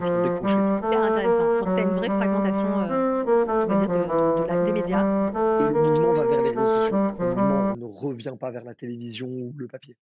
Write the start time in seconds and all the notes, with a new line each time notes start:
0.00 F3
0.42 G3
0.81 A3
1.22 A#3
1.64 F#3
2.06 G3
2.88 C4
3.25 A#3
3.46 A3
3.67 G3
3.87 F3
4.06 E3
4.47 F3
4.91 G3
5.33 A3
5.72 A#3
6.55 A3
6.91 G3
7.18 F3
7.35 G3